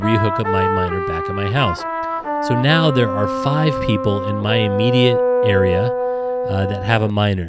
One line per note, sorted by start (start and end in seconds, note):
0.00 0.43 E4
0.43 0.88 A4
0.88 1.55 G4
1.55 1.78 F4
1.78 2.23 E4
2.24 2.66 D4
2.66 4.44 C4
4.46 7.10 B3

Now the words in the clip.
rehook up my miner back at my house. So now there are five people in my immediate area uh, that have a miner.